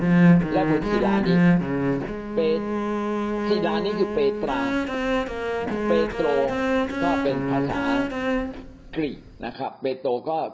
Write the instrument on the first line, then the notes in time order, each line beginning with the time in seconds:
cello
0.00 F3
0.42 D#3
0.82 G#3
1.02 G3
1.26 F3
1.60 C#3
2.07 G#3
4.47 C#4
4.87 C4
5.27 A#3
5.70 G#3
6.11 A#3
6.48 C4
6.90 C#4
7.29 C#3
7.72 C#4
8.10 C4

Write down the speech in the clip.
และบนศิลานี้เปศิลานี้คือเปตรานะเปโตรก็เป็นภาษากรีกนะครับ เปโตรก็